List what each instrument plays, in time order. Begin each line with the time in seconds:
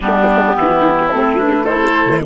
0.00 bassoon G3, clarinet B3, oboe D4, flute G4
0.56 bassoon E3, oboe E4
1.10 bassoon A3, clarinet C4, flute A4
1.37 clarinet D4, flute B4
1.63 clarinet E4, oboe A4, flute C5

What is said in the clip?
Si on fait ça, on va créer deux on va créer deux classes de citoyens.